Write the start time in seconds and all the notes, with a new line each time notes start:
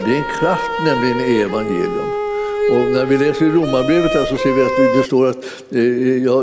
0.00 A#4
1.47 G#4
3.62 D#5
4.36 C5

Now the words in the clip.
Det är en kraft nämligen i evangelium. Och när vi läser i Romarbrevet så ser vi att det står att eh, ja,